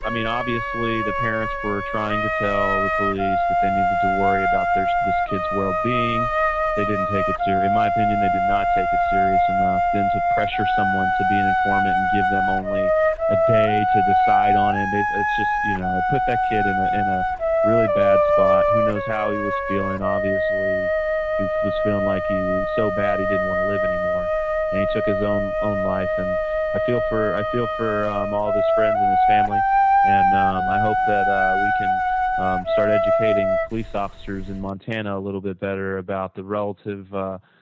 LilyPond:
\new Staff \with { instrumentName = "flute" } { \time 4/4 \tempo 4 = 57 cis''2 dis''4 f''4~ | f''4 dis''2 f''4~ | f''2 fis''2 | dis''8 e''8 fis''4 gis''4 fis''4~ |
fis''8 e''8 d''4 cis''4 dis''4~ | dis''1~ | dis''2. e''8 fis''8 | g''4 fis''2 e''4 | }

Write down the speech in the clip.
I mean, obviously, the parents were trying to tell the police that they needed to worry about their this kid's well-being. They didn't take it serious. In my opinion, they did not take it serious enough. Then to pressure someone to be an informant and give them only a day to decide on it, it's, just you know put that kid in a in a really bad spot. Who knows how he was feeling? Obviously, he was feeling like he was so bad he didn't want to live anymore and he took his own own life. And I feel for I feel for um, all of his friends and his family, and um, I hope that uh, we can um, start educating police officers in Montana a little bit better about the relative uh,